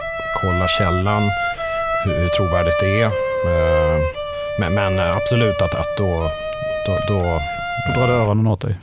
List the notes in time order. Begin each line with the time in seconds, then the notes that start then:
0.00 E5
1.04 F5
1.57 E5
2.06 D5
3.09 C5
4.13 D5
6.20 D#5
7.23 F5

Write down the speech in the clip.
kolla källan, hur, hur trovärdigt det är. Uh, men, men, absolut att, att då, då, då då drar du öronen åt dig?